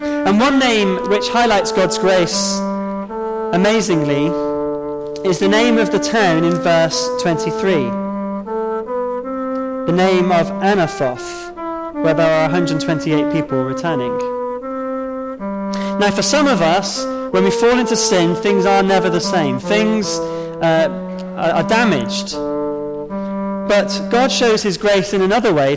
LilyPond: \new Staff \with { instrumentName = "bassoon" } { \time 4/4 \tempo 4 = 78 d'8 cis'8 b4 a4 g4 | a4 d2 d'4 | c'4 b8 a8 g4 a8 b8 | c'4 g4 g'8 f'8 e'8 d'8 |
cis'4 d'8 c'8 b4 c'4 | g2 c'8 ais8 a4 | ais8 a8 g8 f8 e4 fis4 | g4 d4 g2 | }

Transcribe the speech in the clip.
And one name which highlights God's grace amazingly is the name of the town in verse 23. The name of Anathoth where there are 128 people returning. Now, for some of us, when we fall into sin, things are never the same. Things uh, are damaged. But God shows his grace in another way